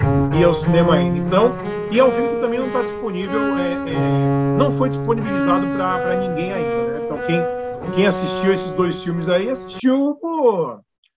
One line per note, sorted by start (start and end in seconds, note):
0.01 0.33 C#3
0.33 0.64 D#3
0.64 1.30 F3
1.30 1.63 F#3
1.63 1.95 G#3
1.96 2.61 A#3
2.61 3.26 G#3
3.26 3.91 C#4
3.92 5.23 C#3
5.24 5.88 C#4
5.88 6.52 B3
6.52 7.16 A#3
7.16 7.81 B3
7.84 9.80 F#3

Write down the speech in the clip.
e ir ao cinema ainda. Então, e é um filme que também não está disponível, é, é, não foi disponibilizado para ninguém ainda, né? Então, quem quem assistiu esses dois filmes aí assistiu por,